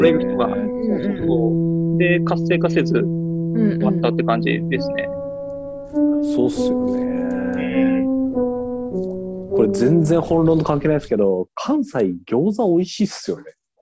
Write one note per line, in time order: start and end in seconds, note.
0.00 1.19 B3
1.19 4.75 E3
4.75 5.92 C#4
5.92 6.52 D4
6.56 7.72 B3
7.72 8.31 C4
8.33 8.91 B3
8.91 9.49 F#3
9.49 10.09 G3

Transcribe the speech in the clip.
ね。そうそうそう。で、活性化せず終わったって感じですね。そうっすよね。これ全然本論と関係ないですけど、関西餃子美味しいっすよね。